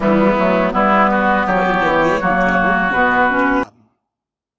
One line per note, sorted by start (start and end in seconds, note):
0.00 0.36 E3
0.00 0.35 G3
0.00 0.73 B3
0.00 0.70 E4
0.37 0.74 F#3
0.37 0.71 A3
0.71 1.46 G3
0.71 2.17 B3
0.71 1.10 E4
0.71 1.47 B4
1.11 1.46 F#4
1.46 1.83 F#3
1.46 2.19 G4
1.46 2.93 C#5
1.84 2.20 E3
2.20 2.93 F#3
2.20 2.93 A#3
2.20 3.63 F#4
2.93 3.63 B2
2.93 3.29 B3
2.93 3.63 B4
3.29 3.63 C#4